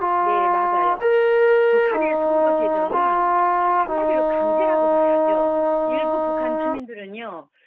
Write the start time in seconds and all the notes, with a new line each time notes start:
0.00 F4
1.00 A#4
1.93 D#4
2.92 F4
3.87 D#4